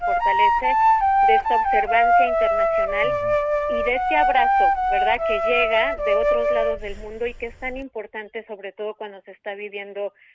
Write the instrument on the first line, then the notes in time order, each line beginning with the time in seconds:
flute
0.00 F5
0.19 A#5
0.62 A5
1.00 G5
1.44 A5
1.64 G5
1.86 F5
2.26 E5
2.86 D5
3.92 F#5
4.33 G5
4.74 F#5
5.17 E5
5.97 D5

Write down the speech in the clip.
fortalece de esta observancia internacional uh -huh. y de este abrazo, ¿verdad?, que llega de otros lados del mundo y que es tan importante, sobre todo cuando se está viviendo